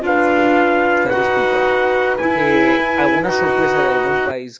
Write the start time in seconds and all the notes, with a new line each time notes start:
0.00 D4 F4 B4 F5
1.08 D#4 F#4 F#5
2.17 E4 G#5
3.23 D#4 F#4 F#5